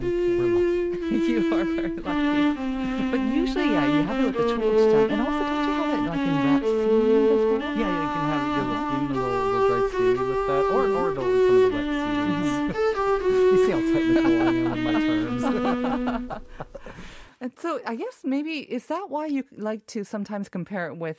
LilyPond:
\new Staff \with { instrumentName = "viola" } { \time 4/4 \tempo 4 = 118 f'2 e'2 | d'4 c'2 d'4 | c'8 ais8 a4 d'2 | cis'4 a2 d'4~ |
d'2 g'4. fis'8 | g'2 fis'4 d'4~ | d'4 a'8 g'8 fis'4 e'4~ | e'4 dis'4 b2 | }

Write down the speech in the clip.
Okay. We're lucky. you are very lucky. but usually, yeah, you have it with the chogochujang, and also don't you have it like in wrapped seaweed as well? Yeah, yeah, you can have get a little, Uh-huh. 'em a little, little dried seaweed with that, or Mm-hmm. or the, some of the wet seaweeds. you see how technical I am with my terms. And so I guess maybe is that why you like to sometimes compare it with